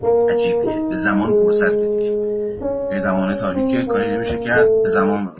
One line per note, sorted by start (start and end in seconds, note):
0.02 0.65 A#3
0.65 1.24 D#4
1.24 2.53 G#3
2.60 3.55 C#4
3.55 3.87 C4
3.87 4.52 A#3
4.53 5.16 A3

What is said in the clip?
عجیبیه. به زمان فرصت بدیم. زمان تاریک کاری نمیشه کرد به زمان